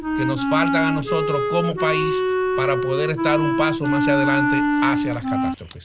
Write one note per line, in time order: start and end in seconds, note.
0.00 0.34 D#4
0.34 1.03 C#4
1.03 1.72 G#4
1.75 3.13 F#4
3.13 3.79 E4
3.79 5.17 D4
5.20 5.54 C4